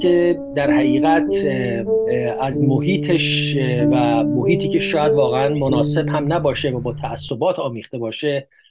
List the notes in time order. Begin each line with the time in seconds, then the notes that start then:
0.00 C#4
0.64 D4
1.26 G3
1.85 A3
2.52 D3
3.78 D4
4.40 G3
5.01 A3
5.67 D3